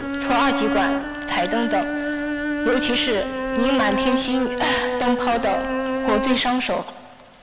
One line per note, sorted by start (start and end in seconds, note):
0.00 1.01 C#4
1.01 3.16 D4
3.18 4.25 C4
4.25 5.32 B3
5.33 6.40 C4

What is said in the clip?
搓二极管、彩灯等，尤其是拧满天星灯泡的火最伤手。